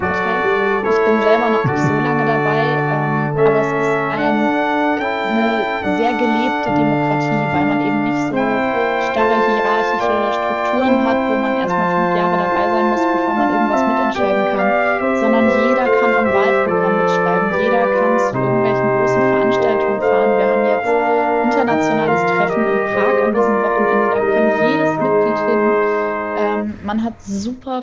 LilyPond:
<<
  \new Staff \with { instrumentName = "trumpet" } { \time 4/4 \tempo 4 = 72 d''4 cis''4 d''2 | e''4 fis''4 g''4 fis''4 | f''2 g''4 a''4 | g''2 a''2~ |
a''4 g''8 f''8 e''4 f''8 e''8 | d''2 c''2 | f''2 g''8 f''8 dis''4 | d''4 dis''4 c''2 | }
  \new Staff \with { instrumentName = "horn" } { \time 4/4 a'1~ | a'1~ | a'2 c''2 | d''4 c''2. |
f''8 e''8 d''4 c''2~ | c''4 b'4 g'2 | c''4 ais'2~ ais'8 c''8 | ais'2 gis'2 | }
  \new Staff \with { instrumentName = "trombone" } { \time 4/4 fis'4 e'4 fis'2 | cis'4 d'4 e'4 d'4~ | d'2 e'4 f'4~ | f'4 e'4 f'2~ |
f'4 g'2 f'8 g'8 | a'4 g'8 f'8 dis'2~ | dis'4 d'4 dis'8 f'8 g'4 | f'4 dis'2. | }
  \new Staff \with { instrumentName = "tuba" } { \time 4/4 fis8 g8 a4 d2 | a4 d'4 cis'4 d'4 | d4 d'4 c'8 ais8 a4 | ais4 c'4 f4 f'8 e'8 |
d'8 c'8 b4 c'8 b8 a8 g8 | f4 g4 c4 c'8 ais8 | a4 ais4 dis8 f8 g8 gis8 | ais8 gis8 g8 dis8 gis2 | }
>>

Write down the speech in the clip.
Partei. Ich bin selber noch nicht so lange dabei, ähm, aber es ist ein, eine sehr gelebte Demokratie, weil man eben nicht so starre hierarchische Strukturen hat, wo man erstmal fünf Jahre dabei sein muss, bevor man irgendwas mitentscheiden kann, sondern jeder kann am Wahlprogramm mitschreiben, jeder kann zu irgendwelchen großen Veranstaltungen fahren. Wir haben jetzt internationales Treffen in Prag an diesem Wochenende, da kann jedes Mitglied hin. Ähm, man hat super